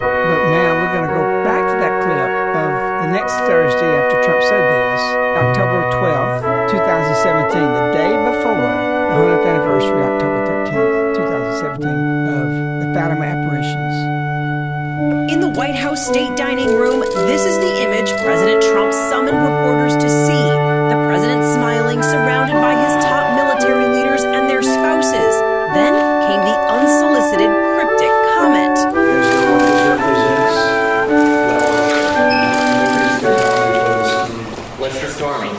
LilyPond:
<<
  \new Staff \with { instrumentName = "trumpet" } { \time 4/4 \tempo 4 = 56 dis''4 cis''2 dis''4~ | dis''2 e''4 fis''4~ | fis''4 e''2 fis''4~ | fis''1 |
e''2 fis''2~ | fis''8 g''8 a''4 g''4 a''4~ | a''2. g''4 | a''8 g''8 fis''4 g''4 fis''4 | }
  \new Staff \with { instrumentName = "horn" } { \time 4/4 b'4 ais'2 b'4~ | b'2 a'2 | b'2 a'2~ | a'2. b'4~ |
b'4 a'2.~ | a'4 d''2 e''4 | d''2~ d''8 cis''8 b'4 | a'2 d''4 cis''4 | }
  \new Staff \with { instrumentName = "trombone" } { \time 4/4 fis'1~ | fis'2 e'4 d'4~ | d'2 cis'4 d'4~ | d'1~ |
d'4 cis'4 d'2~ | d'8 e'8 fis'4 g'2 | fis'4. g'8 a'8 fis'8 g'8 fis'8 | e'4 d'2 fis'4 | }
  \new Staff \with { instrumentName = "tuba" } { \time 4/4 b4 fis2 b4~ | b4 b,4 cis'4 d'8 cis'8 | b8 a8 g4 a4 d4~ | d2 d'8 cis'8 b8 a8 |
g4 a4 d2~ | d4 d'8 cis'8 b4 c'8 a8 | d'8 cis'8 d'8 e'8 fis'8 d'8 e'8 d'8 | cis'4 d'8 cis'8 b4 a4 | }
>>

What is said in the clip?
But now we're going to go back to that clip of the next Thursday after Trump said this, October 12th, 2017, the day before the 100th anniversary, October 13th, 2017, of the Fatima apparitions. In the White House state dining room, this is the image President Trump summoned reporters to see. The president smiling, surrounded by his top military leaders and their spouses. Then came the unsolicited cryptic comment. You guys know what this represents? What? Maybe it's the calm before the storm. What's the storming?